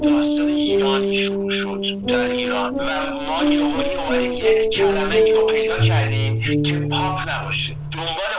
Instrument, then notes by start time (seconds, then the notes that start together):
tuba
0.00 D4
0.66 G3
2.05 B3
2.71 C#4
3.38 D4
3.74 C#4
4.08 B3
4.41 A3
4.76 G3
5.11 A3
5.78 A2
6.45 D3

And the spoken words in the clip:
داستان یانی شروع شد در ایران. و ما یهویی اومدیم یک کلمه رو پیدا کردیم که پاپ نباشه. دنبال